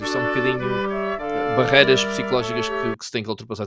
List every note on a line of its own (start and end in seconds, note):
0.00 0.57 D4
0.00 0.60 F#4
0.00 0.58 A4
0.00 0.89 D5
0.58 1.16 G3
0.58 1.19 G4
0.58 0.88 B4
0.89 1.18 C#5
0.89 1.19 E5
1.16 1.76 D3
1.16 1.78 A4
1.16 2.37 D5
1.16 1.78 F5
1.77 2.36 G3
1.77 2.37 A#4
1.77 2.94 E5
2.38 2.94 A3
2.38 2.67 A4
2.38 2.94 C#5
2.67 2.94 G4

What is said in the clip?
Isto é um bocadinho barreiras psicológicas que, que, se tem que ultrapassar.